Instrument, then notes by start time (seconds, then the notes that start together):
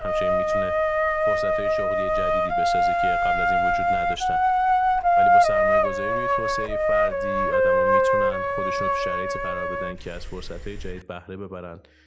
flute
0.00 D#5
2.48 F5
4.17 F#5
5.03 F5
5.44 D#5
5.83 C#5
6.68 D#5
7.10 C#5
7.51 C5
8.30 C#5